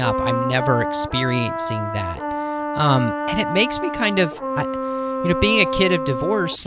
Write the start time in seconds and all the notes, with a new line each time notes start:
0.01 C4
0.56 D4
1.11 E4
2.17 D4
4.38 C4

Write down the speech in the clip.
up. I'm never experiencing that. Um, and it makes me kind of, I, you know, being a kid of divorce,